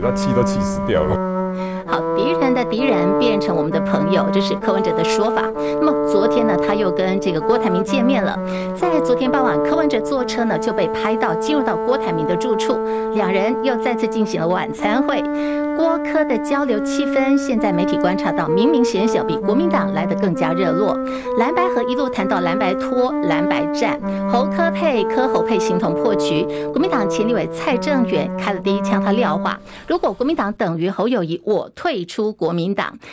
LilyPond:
\new Staff \with { instrumentName = "bassoon" } { \time 4/4 \tempo 4 = 65 g4 fis4 e4 d4 | g4 a4 d2 | a8 g8 fis8 e8 d4 a4~ | a1 |
d'2 cis'4 d'4 | ais8 a8 g4 c'4 b4 | c'4 d'4 g4 a4 | d4 e4 fis4 g4 | }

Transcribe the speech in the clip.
他气都气死掉了。敌人的敌人变成我们的朋友，这是柯文哲的说法。那么昨天呢，他又跟这个郭台铭见面了。在昨天傍晚，柯文哲坐车呢就被拍到进入到郭台铭的住处，两人又再次进行了晚餐会。郭柯的交流气氛，现在媒体观察到，明明显显比国民党来得更加热络。蓝白合一路谈到蓝白拖、蓝白战，侯柯配、柯侯配形同破局。国民党前立委蔡正元开了第一枪，他撂话：如果国民党等于侯友谊，我退出国民党。